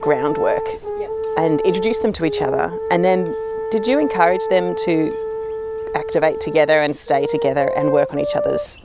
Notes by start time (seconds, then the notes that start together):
0.00 A4
0.83 G#4
1.06 A4
2.19 G#4
2.69 A4
7.06 A#4
7.56 C5
8.12 D5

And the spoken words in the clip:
groundwork and introduced them to each other. And then did you encourage them to activate together and stay together and work on each other's